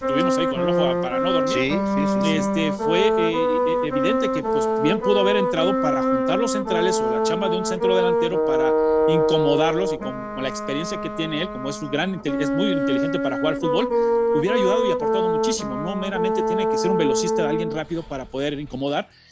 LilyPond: \new Staff \with { instrumentName = "bassoon" } { \time 4/4 \tempo 4 = 108 c'4 f4 c'4 g4~ | g4 a4 b4 c'4 | a4 b4 c'2 | a2 ais4 dis4~ |
dis2 gis2~ | gis2 cis'2~ | cis'8 b8 ais4 b4 a4 | gis4 a2. | }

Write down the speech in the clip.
estuvimos ahí con el ojo para no dormir. Sí, sí, sí. sí. Este, fue eh, evidente que pues bien pudo haber entrado para juntar los centrales o la chamba de un centro delantero para incomodarlos y como la experiencia que tiene él, como es, su gran, es muy inteligente para jugar fútbol, hubiera ayudado y aportado muchísimo. No meramente tiene que ser un velocista, alguien rápido para poder incomodar.